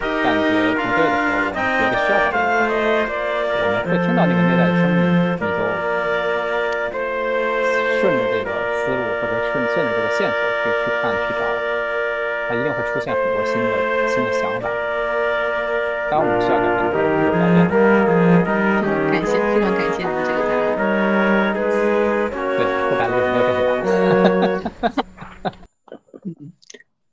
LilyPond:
<<
  \new Staff \with { instrumentName = "clarinet" } { \time 4/4 \tempo 4 = 78 dis''4 f''4 g''4 f''8 dis''8 | d''4 c''2 d''4~ | d''4 c''2 d''4~ | d''1~ |
d''4 c''2 d''4~ | d''4 ais'2 dis''4~ | dis''2. cis''4 | b'4 cis''4 dis''4 cis''4 | }
  \new Staff \with { instrumentName = "trumpet" } { \time 4/4 ais'2 dis''8 d''8 c''4~ | c''8 ais'8 a'2 ais'4~ | ais'4 c''2 ais'4~ | ais'1~ |
ais'4 c''2 ais'4~ | ais'4 f'4 g'8 gis'8 ais'8 gis'8 | ais'8 g'8 gis'4 fis'8 gis'8 ais'4 | gis'4 fis'2. | }
  \new Staff \with { instrumentName = "trombone" } { \time 4/4 g'4 f'4 dis'4 f'4~ | f'1~ | f'1~ | f'1~ |
f'1~ | f'4 d'4 dis'4 ais4 | dis'8 cis'8 b8 cis'8 dis'2~ | dis'4 cis'4 b4 ais4 | }
  \new Staff \with { instrumentName = "cello" } { \time 4/4 dis'4 d'4 c'8 ais8 a4 | ais4 f2 ais4~ | ais4 a2 ais4~ | ais1~ |
ais4 a2 ais4~ | ais4 ais,4 dis8 f8 g8 f8 | g8 dis8 gis8 ais8 b4 g4 | gis4 ais4 b4 fis4 | }
>>